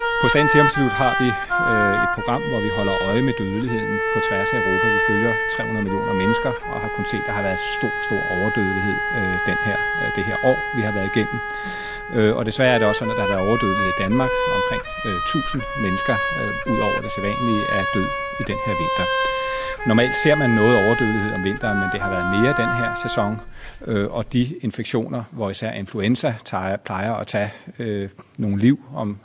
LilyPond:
\new Staff \with { instrumentName = "oboe" } { \time 4/4 \tempo 4 = 82 ais'8 a'8 g'4 f'4 ais'4~ | ais'4 a'2. | ais'4 gis'2.~ | gis'1~ |
gis'4~ gis'16 a'8 b'8 cis''4 b'8.~ | b'16 dis''4 cis''4. c''8 cis''8.~ | cis''4~ cis''16 c''4.~ c''16 gis'4~ | gis'4. fis'8 f'2 | }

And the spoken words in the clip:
På Statens Serum Institut har vi øh, et program, hvor vi holder øje med dødeligheden på tværs af Europa. Vi følger 300 millioner mennesker og har kunnet se, at der har været stor, stor overdødelighed øh, den her, øh, det her år, vi har været igennem. Øh, og desværre er det også sådan, at der har været overdødelighed i Danmark. Omkring øh, 1000 mennesker øh, ud over det sædvanlige er død i den her vinter. Normalt ser man noget overdødelighed om vinteren, men det har været mere den her sæson øh, og de infektioner, hvor især influenza tager, plejer at tage øh, nogle liv om,